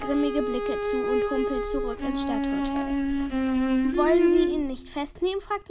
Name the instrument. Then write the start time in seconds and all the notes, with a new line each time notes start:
viola
0.00 G#4
1.98 C#4
3.29 C4
3.93 F4